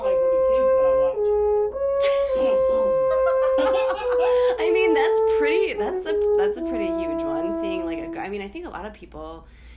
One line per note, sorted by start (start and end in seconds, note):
0.00 1.14 C5
1.14 1.71 G#4
1.72 2.28 C#5
2.28 3.99 C5
4.00 4.56 B4
4.56 5.70 A4
5.74 5.88 G#4
5.88 6.03 F#4
6.04 6.56 G#4
6.56 8.27 E4